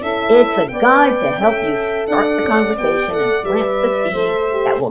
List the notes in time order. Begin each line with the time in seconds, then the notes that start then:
0.00 C#4 E4 A4 E5
0.68 B3 B4 D5 G5
1.37 C#4 A4 E5
2.06 D4 D5 F#5
2.44 C#4
2.77 B3 G4 G5
3.07 A3 A4 F#5
3.43 G3 B4 E5
4.12 A3 A4 C5
4.51 G4